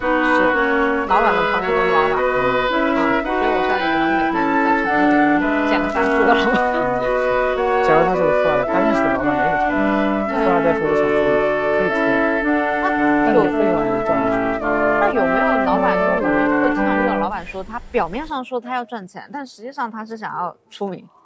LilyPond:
<<
  \new Staff \with { instrumentName = "flute" } { \time 4/4 \tempo 4 = 111 b'4 cis''4 e''2 | dis''4 e''4 fis''4 g''4 | a''4 fis''4 e''2 | dis''2 fis''4 d''4 |
e''4 fis''4 e''2 | d''2 e''4 fis''4~ | fis''4 e''2 d''4 | e''4 d''4 c''4 b'4 | }
  \new Staff \with { instrumentName = "oboe" } { \time 4/4 fis'2 b'4 cis''4 | b'4. ais'8 b'2 | a'2 b'4 fis'4~ | fis'4 b'4 cis''4 b'4 |
a'8 g'8 fis'4 b'4 a'4~ | a'1~ | a'4. e'8 a'8 g'8 f'4 | g'4 a'4 g'8 fis'8 g'4 | }
  \new Staff \with { instrumentName = "clarinet" } { \time 4/4 dis'4 cis'4 gis'4 fis'4~ | fis'4 e'4 fis'4 e'4~ | e'4 d'2 cis'4 | b4 fis'2. |
e'4 d'2 cis'4 | fis'2 e'4 d'4~ | d'2 cis'4 a4 | c'4. a8 d'2 | }
  \new Staff \with { instrumentName = "bassoon" } { \time 4/4 b4 ais4 gis4 ais4 | b4 cis'4 dis'4 e'4 | cis'4 d'4 gis4 ais4 | b2 ais4 b4 |
cis'4 d'4 g4 a4 | d2 cis'4 d'4 | d4 a4 a,4 d4 | c'4 fis4 d4 g4 | }
>>